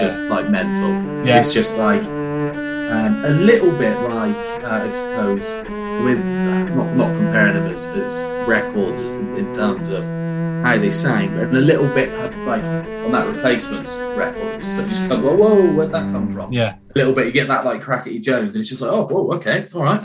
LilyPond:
\new Staff \with { instrumentName = "cello" } { \time 4/4 \tempo 4 = 117 d'4 g4 d4 a4 | d4 d'4 cis'4 b4 | ais4 b4. a8 gis4 | fis4 e2 b4~ |
b4 b,2 e4~ | e2. b8 a8 | gis8 e8 a4 d'8 cis'8 b4 | a8 g8 fis8 d8 g4 g,4 | }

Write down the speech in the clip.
just like mental. Yeah. It's just like um, a little bit like uh, I suppose with not not comparing them as as records as, in terms of how they sound, but in a little bit of like on that replacements record that was just come, whoa, whoa, where'd that come from? Yeah. a little bit. You get that like Crackity Jones, and it's just like, oh, whoa, okay, all right,